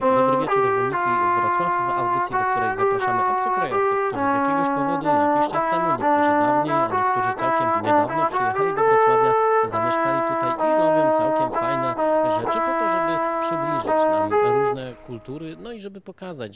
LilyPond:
\new Staff \with { instrumentName = "trombone" } { \time 4/4 \tempo 4 = 130 c'4 g'4 f'2~ | f'4 fis'4 g'8 fis'4. | g'4 cis'2 d'4 | e'4 d'4. e'8 fis'4 |
e'4 d'8 e'8 fis'8 g'8 a'4~ | a'4 e'2 dis'4~ | dis'4 e'4 dis'4 e'4~ | e'2 dis'4 gis'4 | }